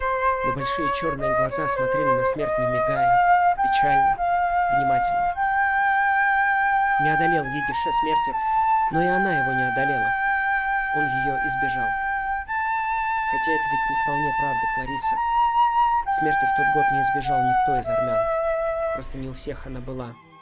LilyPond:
\new Staff \with { instrumentName = "flute" } { \time 4/4 \tempo 4 = 101 c''4 cis''4 dis''8 cis''8 c''4 | dis''4 f''4 g''4 f''4~ | f''4 g''2.~ | g''8 gis''8 ais''4 a''4 g''4~ |
g''1~ | g''4 a''2.~ | a''4 ais''16 a''16 ais''4. g''4~ | g''4 fis''4 e''2 | }